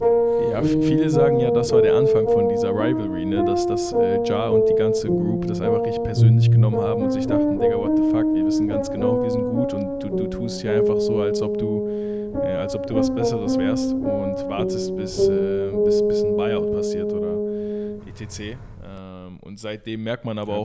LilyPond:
\new Staff \with { instrumentName = "tuba" } { \time 4/4 \tempo 4 = 107 ais4 dis4 ais4 a4 | ais4 dis'4 f'4 ais4 | a4 f4 ais4 ais,4 | ais8 c'8 d'8 ais8 dis'4. cis'8 |
b4 cis'4 fis4 gis4~ | gis2 cis'4 c'8 ais8 | c'4 cis'4 fis4 g4 | gis1 | }